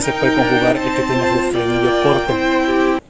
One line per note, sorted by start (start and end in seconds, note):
0.00 1.13 D#4
0.00 0.39 D#4
0.00 0.75 A#4
0.00 0.75 G5
0.41 0.75 D4
0.75 1.50 C4
0.75 1.52 C5
0.75 1.50 A5
1.14 2.26 F4
1.52 2.30 A#3
1.52 2.26 D5
1.52 2.99 G5
2.26 2.99 C4
2.26 2.99 E4
2.26 2.63 C5
2.66 2.99 G4